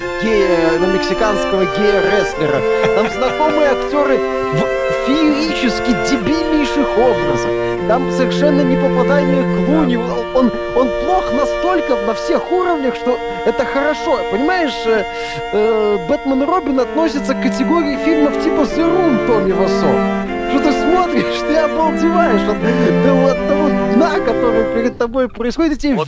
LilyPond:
<<
  \new Staff \with { instrumentName = "violin" } { \time 4/4 \tempo 4 = 77 a''2 g''4 f''4~ | f''4 e''2 f''4 | d''2 c''2~ | c''4 d''2. |
f''1~ | f''2 e''2 | d''4 e''4 f''4 d''4 | e''4 d''2 c''4 | }
  \new Staff \with { instrumentName = "violin" } { \time 4/4 c''4 d''2 c''4 | d''4 c''2. | ais'2 a'2~ | a'4 ais'2.~ |
ais'1~ | ais'2. a'8 g'8 | f'4 g'4 f'2 | e'4 a'4 g'2 | }
  \new Staff \with { instrumentName = "viola" } { \time 4/4 f'2 g'4 a'4 | g'2. f'4~ | f'1~ | f'1 |
d'1~ | d'2. cis'4 | a4 ais4 c'4 ais4~ | ais8 c'4. b4 e'4 | }
  \new Staff \with { instrumentName = "cello" } { \time 4/4 f'8 e'8 d'8 c'8 ais4 a4 | b4 c'4 ais4 a4 | ais4 ais,4 f2~ | f4 ais2.~ |
ais1~ | ais4. a8 g4 a4 | d4 g4 a4 ais4 | g4 f4 g4 c4 | }
>>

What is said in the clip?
гея, на мексиканского гея-рестлера. Там знакомые актеры в феерически дебильнейших образах. Там совершенно не попадание к Луни. Он, он плох настолько на всех уровнях, что это хорошо. Понимаешь, э, э, Бэтмен Робин относятся к категории фильмов типа The Room Томми Васо что ты смотришь, ты обалдеваешь от того, от того дна, который перед тобой происходит, и тебе вот.